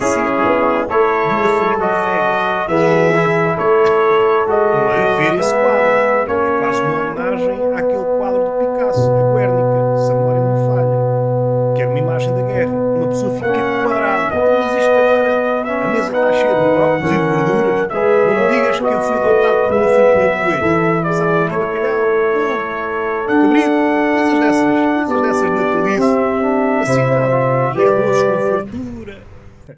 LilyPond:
<<
  \new Staff \with { instrumentName = "trumpet" } { \time 4/4 \tempo 4 = 67 gis'4 cis''4 dis''4 e''4 | cis''4 dis''4 e''4 cis''4 | dis''1~ | dis''2. fis''8 e''8 |
dis''4. e''8 fis''2 | e''4 dis''4 e''4. d''8 | cis''2 fis''2 | d''4 e''2 d''4 | }
  \new Staff \with { instrumentName = "horn" } { \time 4/4 e'4 a'2 gis'4 | a'2 gis'4 fis'4~ | fis'1~ | fis'1~ |
fis'2 b'4 ais'4 | b'8 cis''8 b'2 a'8 gis'8 | a'1 | g'2 c''4 b'4 | }
  \new Staff \with { instrumentName = "trombone" } { \time 4/4 cis'4 e'4 fis'4 b8 e'8~ | e'4 fis'4 b4 cis'4 | b1~ | b2. cis'4 |
b4. cis'8 dis'4 cis'4 | gis'4 fis'4 b4 e'4~ | e'2 d'2~ | d'4 c'8 d'8 e'8 f'8 g'4 | }
  \new Staff \with { instrumentName = "tuba" } { \time 4/4 cis'8 b8 a8 gis8 fis4 e4 | a4 gis8 fis8 gis4 ais4 | b2 b,2~ | b,2 b4 ais4 |
b2~ b8 dis8 e8 fis8 | gis8 ais8 b8 a8 gis8 fis8 e4 | a2 d'2 | b4 c'4 c4 g4 | }
>>